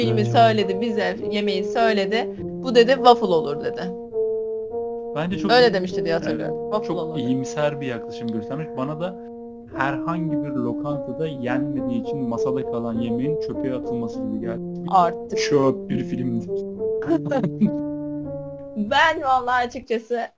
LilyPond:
\new Staff \with { instrumentName = "tuba" } { \time 4/4 \tempo 4 = 102 ais,4 ais4 gis4 g4 | f4 ais2 a4 | ais4 dis8 f8 g8 dis8 ais4~ | ais1~ |
ais8 dis'4 d'4 cis'4 d'8 | c'8 ais8 a8 ais8 c'16 ais16 a8 d'8 ais8 | c'8 f4 ais8 a8 g8 f4 | g8 a8 d4 d'4 cis'4 | }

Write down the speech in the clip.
filmi söyledi bize yemeği söyledi. Bu dedi waffle olur dedi. Bence çok Öyle demişti diye hatırlıyorum. Waffle çok olur iyimser bir yaklaşım göstermiş. Bana da herhangi bir lokantada yenmediği için masada kalan yemeğin çöpe atılması gibi geldi. Artık Çöp bir filmdi. Ben vallahi açıkçası